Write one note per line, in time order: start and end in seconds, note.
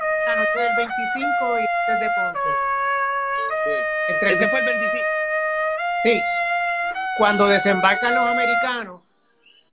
0.00 0.56 D#5
0.56 0.84 F5
0.89 1.17 F#5
1.20 2.34 F5
2.34 3.49 C#5
3.49 5.77 D#5
5.77 6.93 F5
6.94 8.09 F#5
8.09 8.66 F5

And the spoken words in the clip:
la noche del 25 y antes de Ponce. Sí. Entre el Ese fue el 25. Sí, cuando desembarcan los americanos,